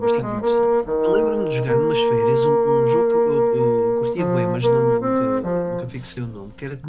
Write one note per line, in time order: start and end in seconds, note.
0.00 0.21 A#3
0.21 0.41 G#3
0.41 0.82 A#3
0.86 1.66 D#3
1.66 4.16 A#3
4.16 4.58 F3
4.62 5.00 A#3
5.00 5.42 C4
5.43 5.84 F3